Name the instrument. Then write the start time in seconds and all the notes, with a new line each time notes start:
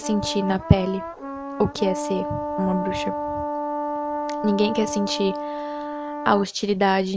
trombone
0.00 D4
0.58 E4
1.18 C#4
1.75 D4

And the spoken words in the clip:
sentir na pele o que é ser uma bruxa. Ninguém quer sentir a hostilidade,